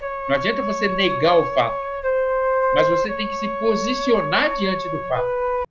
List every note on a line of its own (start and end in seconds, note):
0.00 2.03 C#5
2.03 3.07 C5
3.07 5.14 C#5
5.14 5.65 B4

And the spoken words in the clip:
Não adianta você negar o fato, mas você tem que se posicionar diante do fato.